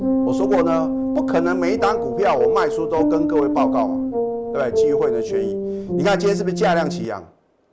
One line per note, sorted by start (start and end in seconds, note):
0.00 1.76 C4
1.78 2.36 A#3
2.36 2.95 A3
2.96 3.55 D4
3.55 4.12 C4
4.12 4.71 A#3
4.71 5.28 A3
5.28 5.87 G3
5.88 7.05 F3